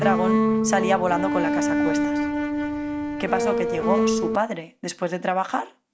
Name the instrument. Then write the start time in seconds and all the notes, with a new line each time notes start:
double bass
0.00 A3
1.08 D4
3.26 A#3
3.81 A3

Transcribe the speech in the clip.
dragón salía volando con la casa a cuestas. ¿Qué pasó? Que llegó su padre después de trabajar